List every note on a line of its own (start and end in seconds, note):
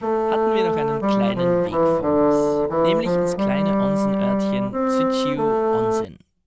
0.01 1.00 A3
1.00 1.34 G3
1.35 1.69 F3
1.70 2.01 E3
2.01 2.68 D3
2.69 3.02 E3
3.03 3.36 F3
3.36 4.71 G3
4.71 5.36 C4
5.36 6.03 A3